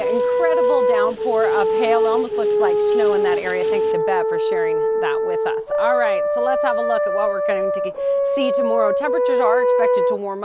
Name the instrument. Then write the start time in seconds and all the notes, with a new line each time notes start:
horn
0.00 B4
1.16 A4
2.28 G#4
3.43 A4
5.67 D5
7.95 C#5
9.04 B4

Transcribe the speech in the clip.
incredible downpour of hail. Almost looks like snow in that area. Thanks to Bev for sharing that with us. All right. So let's have a look at what we're going to see tomorrow. Temperatures are expected to warm